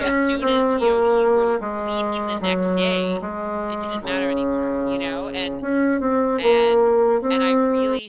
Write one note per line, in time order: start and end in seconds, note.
0.00 0.38 C#4
0.41 0.80 C4
0.80 1.60 A#3
1.60 2.40 G#3
2.40 3.20 F#3
3.21 4.01 G#3
4.03 5.61 C#3
5.61 6.00 C#4
6.00 6.40 C4
6.42 7.21 A#3
7.21 7.99 C4